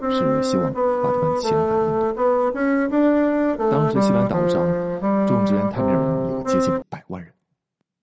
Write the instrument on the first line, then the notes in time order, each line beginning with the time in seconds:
bassoon
0.00 C4
0.74 B3
1.42 A3
2.16 B3
2.54 C#4
2.90 D4
3.57 A3
3.94 G3
4.30 F3
5.00 G3
5.74 C3
6.44 C4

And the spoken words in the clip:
是希望把他们遣返印度。当时西兰岛上种植园泰米人有接近百万人。